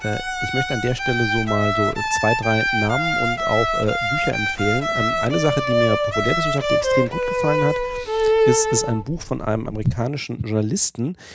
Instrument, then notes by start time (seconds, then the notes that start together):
violin
0.00 F#5
0.98 G5
1.46 E5
1.95 A5
2.42 G5
2.89 F5
3.37 E5
3.87 F5
4.32 G5
4.58 F5
4.81 E5
5.30 D5
6.11 E5
6.60 D5
6.83 C5
7.11 B4
8.05 A4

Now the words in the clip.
ich möchte an der Stelle so mal so zwei, drei Namen und auch äh, Bücher empfehlen. Ähm, eine Sache, die mir populärwissenschaftlich extrem gut gefallen hat, ist, ist ein Buch von einem amerikanischen Journalisten,